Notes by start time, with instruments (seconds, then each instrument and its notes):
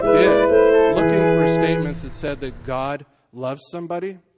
0.00 tuba G#3, horn E4, flute B4, clarinet E5
0.24 clarinet D5
0.48 tuba A3, clarinet C5
0.71 flute A4
0.95 tuba E3, flute G#4, clarinet B4